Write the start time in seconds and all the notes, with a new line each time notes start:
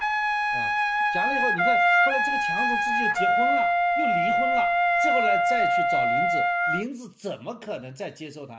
0.00 G#5
1.58 F5
2.09 G#5
3.15 F5